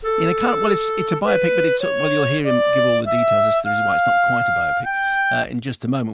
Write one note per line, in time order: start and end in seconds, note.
0.02 1.23 A4
1.24 1.80 B4
1.80 2.41 C#5
2.44 3.04 D5
3.05 3.63 E5
3.63 4.83 F5
4.83 5.44 G5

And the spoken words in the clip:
in a kind of well, it's it's a biopic, but it's well, you'll hear him give all the details as to the reason why it's not quite a biopic uh, in just a moment.